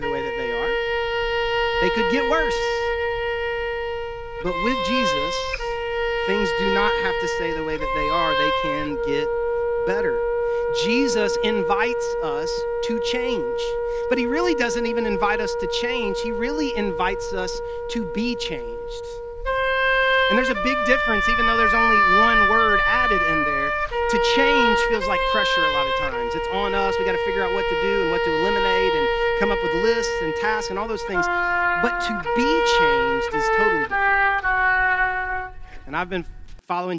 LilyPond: \new Staff \with { instrumentName = "oboe" } { \time 4/4 \tempo 4 = 54 ais'1 | c''4 ais'2 c''4 | ais'1~ | ais'1~ |
ais'4. c''4 d''4.~ | d''4. ais'4 c''4 ais'8~ | ais'1 | f'4 ais'4 a'8 g'8 fis'4 | }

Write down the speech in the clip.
the way that they are. They could get worse. But with Jesus, things do not have to stay the way that they are. They can get better. Jesus invites us to change. But he really doesn't even invite us to change, he really invites us to be changed. And there's a big difference, even though there's only one word added in there. To change feels like pressure a lot of times. It's on us. We got to figure out what to do and what to eliminate and come up with lists and tasks and all those things. But to be changed is totally different. And I've been following